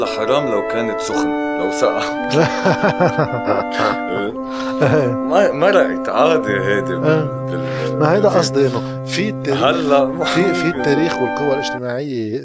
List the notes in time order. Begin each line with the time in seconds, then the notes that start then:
0.00 C#4 E4 A4 E5
1.06 D4 F#5
2.15 B3 G4 G5
3.26 F5
4.30 C4 E5
6.46 C3
9.65 C4
10.20 F5
10.73 B3 D4 G5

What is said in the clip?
لها حرام لو كانت سخنة لو سقع ما مرقت عادي هيدي بال, بال ما هيدا. قصدي إنه في التاريخ هلا في في التاريخ والقوى الاجتماعية